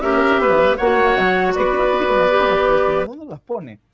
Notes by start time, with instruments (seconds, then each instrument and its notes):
0.00 bassoon C#4, clarinet G4, oboe A#4, flute E5
0.39 bassoon B3, oboe B4
0.77 bassoon A#3, clarinet F#4, oboe C#5, flute F#5
1.18 bassoon F#3
1.54 bassoon B3, oboe B4, flute D5
2.29 clarinet G4